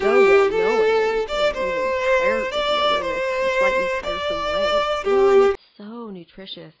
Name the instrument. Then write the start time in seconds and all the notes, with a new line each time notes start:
violin
0.00 G4
0.50 A4
1.28 D5
1.54 C5
2.51 D5
3.01 C5
4.03 D5
5.04 G4